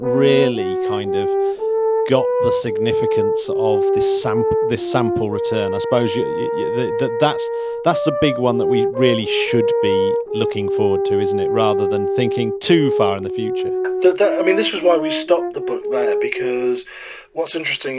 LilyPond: \new Staff \with { instrumentName = "horn" } { \time 4/4 \tempo 4 = 114 b4 fis'4 g'4 a'4 | b'4 a'4. g'4. | a'4 f'4 ais'2~ | ais'2. d''4 |
g'4 c''8 gis'8 ais'4. gis'8 | g'1 | gis'4 fis'2 e'4 | dis'4 f'8 fis'8 gis'4 fis'4 | }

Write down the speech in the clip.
really kind of got the significance of this sample this sample return. I suppose you, you, the, that's that's the big one that we really should be looking forward to, isn't it? Rather than thinking too far in the future. I mean, this was why we stopped the book there because what's interesting